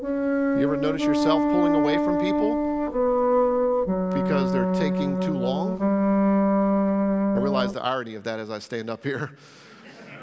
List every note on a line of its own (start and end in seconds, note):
0.00 0.97 C#4
0.97 2.90 D4
2.90 3.85 B3
3.85 5.78 F#3
5.78 7.72 G3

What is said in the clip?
You ever notice yourself pulling away from people because they're taking too long? I realize the irony of that as I stand up here.